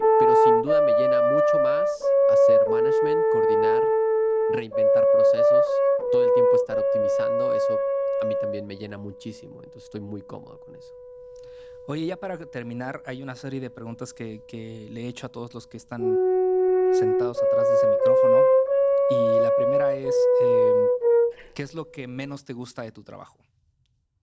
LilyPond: \new Staff \with { instrumentName = "horn" } { \time 4/4 \tempo 4 = 90 a'4 d''2 cis''4 | a'2. cis''4 | d''8 cis''8 b'4 cis''2~ | cis''4 b'2.~ |
b'1~ | b'1 | fis'2 cis''4 c''4 | cis''2 b'4. ais'8 | }